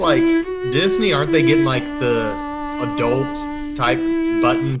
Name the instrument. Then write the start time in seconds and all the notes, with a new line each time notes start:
viola
0.04 E4
0.43 F#4
1.27 E4
1.72 D4
3.85 E4